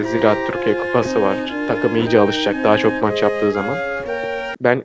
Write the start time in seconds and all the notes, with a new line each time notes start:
0.00 E4 G4 C5 A#5
0.51 F4 G#5
1.04 C4 D#4
1.48 D4 F4 A#4
2.05 D#4 G5
2.51 C4 C5 G#5
3.04 G#3 G#4 D#5
3.53 C#4 C#5 F5
4.04 A#3 A#4 G5